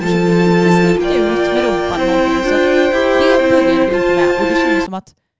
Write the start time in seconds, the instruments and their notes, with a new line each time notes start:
0.00 cello F3, viola F4, violin A4 A5
0.96 cello A#3, violin G5
1.02 violin D5
1.94 cello C4, viola E4, violin C5
2.43 cello D4, viola F4
2.92 cello E4, viola G4
3.40 cello C4, viola E4
3.88 viola F4, cello F4, violin A5
4.39 viola E4